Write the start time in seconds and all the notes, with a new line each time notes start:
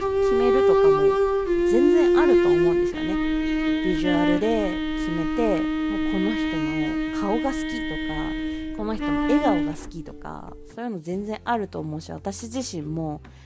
0.00 G4
1.46 F4
2.94 D#4
4.03 D4
4.42 D#4
8.99 D4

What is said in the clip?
決めるとかも全然あると思うんですよね。ビジュアルで決めてもうこの人の顔が好きとかこの人の笑顔が好きとかそういうの全然あると思うし私自身も